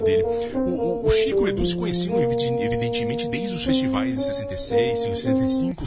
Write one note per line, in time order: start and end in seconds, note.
0.00 0.23 A3
0.23 0.49 A#3
0.54 0.78 C4
0.78 1.03 A#3
1.03 1.29 A3
1.30 1.56 G3
1.57 2.08 F3
2.08 3.65 A#3
3.65 4.16 C4
4.16 4.68 C#4
4.70 5.22 A#3
5.24 5.72 C4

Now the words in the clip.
dele. O, o- o Chico e o Edu se conheciam, evidentemente, desde os festivais de 66, 65,